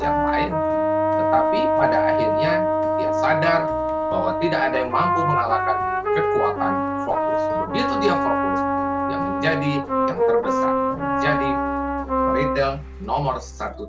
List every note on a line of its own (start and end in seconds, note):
0.00 0.50 D4
0.50 4.90 D#4
4.90 5.45 F4
5.49 6.05 F#4
6.05 6.55 G#4
6.55 7.10 C#4
7.14 7.68 D#4
7.68 9.87 C#4
9.87 10.15 C4
10.15 10.43 A#3
10.45 10.97 C4
10.97 12.07 C#4
12.07 12.62 C4